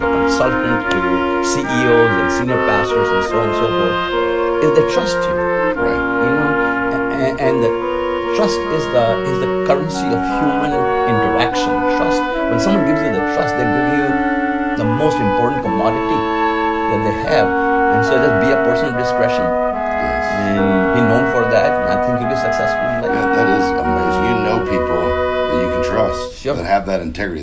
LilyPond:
<<
  \new Staff \with { instrumentName = "flute" } { \time 4/4 \tempo 4 = 73 ais'2. dis''4~ | dis''4 cis''4 c''4 ais'4~ | ais'4 cis''2. | fis''2. e''4 |
fis''2 gis''4 a''4~ | a''4 fis''4 e''4 dis''4 | e''2 dis''4 e''4 | fis''2 dis''2 | }
  \new Staff \with { instrumentName = "oboe" } { \time 4/4 f'2 g'4 a'8 ais'8 | c''4. ais'4 a'8 f'4~ | f'4 ais'2.~ | ais'8 b'8 cis''4 b'4. a'8~ |
a'2 b'4 cis''4~ | cis''4 fis'2. | gis'4 fis'2 gis'4 | fis'4 ais'4 b'2 | }
  \new Staff \with { instrumentName = "clarinet" } { \time 4/4 cis'8 dis'8 f'4 dis'8 f'8 fis'4 | f'2~ f'8. dis'16 cis'4~ | cis'4 f'2 fis'4 | cis'4 fis'8 e'8 d'4 e'4 |
d'2. e'4~ | e'4 cis'2 b4~ | b4 cis'4 b2 | cis'4 fis'2. | }
  \new Staff \with { instrumentName = "bassoon" } { \time 4/4 ais8 c'8 cis'4 dis'8 cis'8 c'8 ais8 | a8 f8 ais4 f4 ais,4~ | ais,4 ais8 b8 ais8 gis8 fis4~ | fis8 gis8 ais4 b4 cis'4 |
d'4 cis'4 b4 a4~ | a4 ais2 b4 | gis4 ais4 b4 gis4 | ais4 fis4 b2 | }
>>